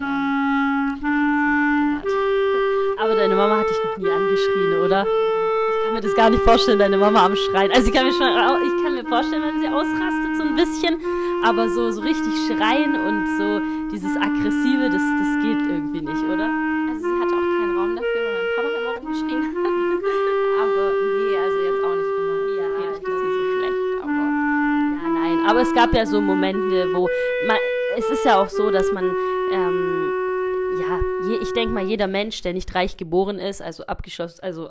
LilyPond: \new Staff \with { instrumentName = "clarinet" } { \time 4/4 \tempo 4 = 60 cis'4 d'4 g'4 a'4 | g'4 a'4 g'2 | f'4 dis'2 f'4 | dis'2 d'2 |
dis'4 f'4 ais'4 dis'8 f'8 | g'2. fis'4 | d'4 e'4 d'8 fis'8 b'4 | a'8 g'8 fis'2. | }